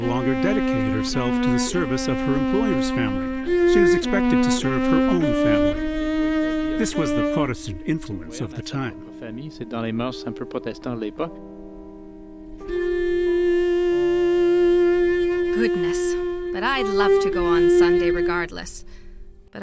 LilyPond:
\new Staff \with { instrumentName = "viola" } { \time 4/4 \tempo 4 = 104 c'2 b4 c'4~ | c'2 f'4 b4 | c'4 d'4 dis'2 | d'4 dis'2.~ |
dis'1~ | dis'2 f'2~ | f'1~ | f'4 g'4 f'2 | }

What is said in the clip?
longer dedicate herself to the service of her employer's family. She was expected to serve her own family. This was the Protestant influence of the time. Goodness, but I'd love to go on Sunday regardless. But